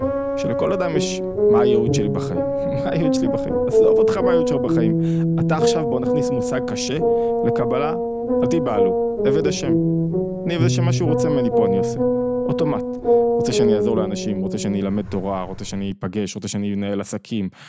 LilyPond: \new Staff \with { instrumentName = "tuba" } { \time 4/4 \tempo 4 = 129 cis'2 fis4 gis4 | cis4 cis'4. c'8 cis'8 b8 | a4 b4 e2 | ais4 b2 ais4~ |
ais4.~ ais16 b4 ais4 gis16~ | gis16 fis8 e4 fis4 b,4 b16~ | b8. ais4 b2~ b16 | ais4 gis4 fis2 | }